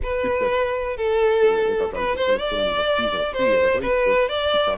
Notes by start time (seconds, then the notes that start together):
0.02 B4
0.96 A4
1.94 B4
2.16 C5
2.38 D5
3.33 C5
3.82 B4
4.28 D5